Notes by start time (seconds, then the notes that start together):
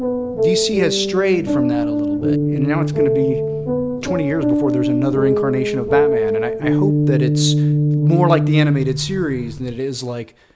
0.00 B3
0.36 A3
0.72 G3
1.46 D4
2.21 D3
2.94 A3
3.66 B3
4.05 C#4
4.40 D4
5.14 G#3
5.88 A3
6.60 D3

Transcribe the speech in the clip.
DC has strayed from that a little bit. And now it's going to be 20 years before there's another incarnation of Batman. And I, I hope that it's more like the animated series than it is like